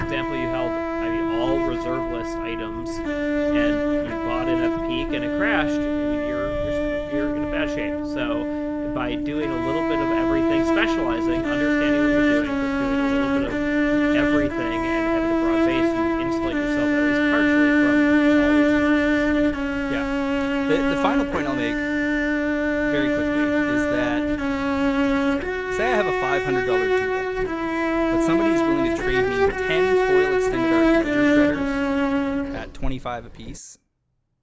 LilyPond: \new Staff \with { instrumentName = "cello" } { \time 4/4 \tempo 4 = 59 e'2. d'4 | e'4 d'2.~ | d'4~ d'16 e'2 d'8.~ | d'16 cis'4 d'4 e'4.~ e'16~ |
e'16 d'2. cis'8.~ | cis'4 d'2. | cis'4 fis'2 e'4~ | e'8 fis'16 g'16 fis'4 e'8 d'8 cis'4 | }